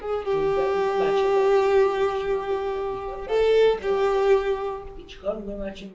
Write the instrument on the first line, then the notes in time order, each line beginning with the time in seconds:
violin
0.00 G#4
0.25 G4
3.27 A4
3.82 G4